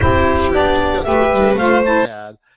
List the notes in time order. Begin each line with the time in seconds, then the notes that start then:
0.00 C4 E4 G4 C5
0.52 B3 D4 D5
1.03 A3 G4 B4 E5
1.31 G3
1.54 A3 F4 C5 F5
1.84 E4 A5